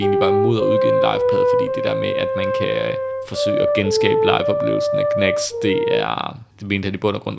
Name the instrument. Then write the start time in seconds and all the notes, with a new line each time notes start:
horn
0.00 G4
0.57 C5
1.11 B4
1.66 C5
3.33 D5
3.83 A4
4.38 D5
5.50 A#4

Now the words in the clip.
egentlig var imod at udgive en live-plade, fordi det der med, at man kan uh, forsøge at genskabe live-oplevelsen af Knacks, det er, det mente han i bund og grund